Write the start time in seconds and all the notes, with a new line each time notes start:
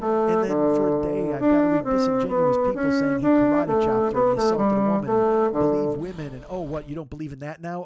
0.00 A3
0.46 D3
1.39 D4
1.83 C4
2.28 B3
2.74 C#4
3.21 D4
3.66 A3
4.13 B3
4.35 A3
4.56 G3
5.06 A3
5.51 D3